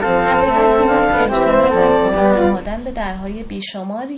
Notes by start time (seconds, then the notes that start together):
0.00 C4 A4 F5
0.06 F3
0.46 A3 E5
0.86 D3 F5
1.12 B3
1.28 E3 C4 G4 E5
1.51 C5
1.69 F3 A4 D5
2.13 G3 B3 G4
2.35 F4